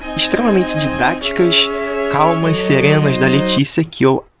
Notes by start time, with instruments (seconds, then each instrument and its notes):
0.00 cello C4, viola D#4, violin D#5 G#5
1.20 cello C#4, viola G#4, violin C#5 E5
2.42 cello F#3, viola A4, violin D#5
3.01 viola D#4, violin C5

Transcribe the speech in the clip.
extremamente didáticas, calmas, serenas da Letícia, que eu